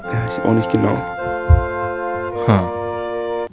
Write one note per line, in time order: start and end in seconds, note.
0.00 1.17 F3
0.00 1.15 C4
0.00 1.17 A4
0.00 2.31 F5
1.17 2.32 A3
1.17 3.47 F4
1.17 2.31 C5
2.31 3.47 A#3
2.31 3.46 A#4
2.31 3.47 D5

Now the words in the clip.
Ja, ich auch nicht genau. Hm.